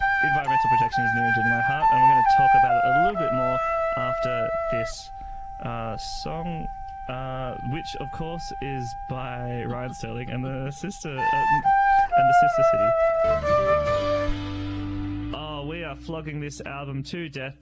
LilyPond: \new Staff \with { instrumentName = "flute" } { \time 4/4 \tempo 4 = 134 g''4 a''4 g''2 | a''4 g''4 f''4 e''4~ | e''2. g''4~ | g''1~ |
g''1~ | g''1~ | g''4 a''4 g''4 f''4 | e''2 d''2 | }